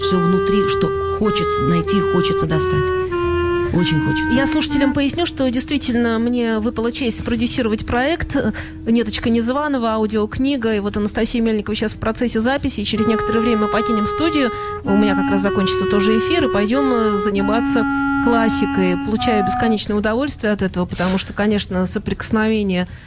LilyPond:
\new Staff \with { instrumentName = "clarinet" } { \time 4/4 \tempo 4 = 97 g'2 gis'4 g'4 | fis'4 f'4 dis'4. d'8 | dis'1~ | dis'1~ |
dis'1~ | dis'4 gis'2. | cis'4 fis'2 gis'4 | cis'2. b4 | }